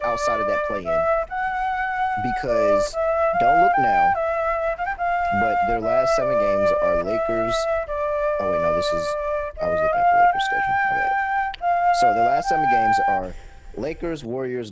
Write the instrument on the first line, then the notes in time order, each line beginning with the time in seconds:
flute
0.00 D5
0.84 E5
1.28 F#5
2.47 D5
2.92 E5
3.33 F5
3.73 G5
4.14 E5
4.77 F5
4.85 G5
4.97 F5
5.81 E5
6.20 D5
7.03 E5
7.87 D5
9.56 D#5
9.92 F5
10.31 G5
11.60 F5
12.42 G5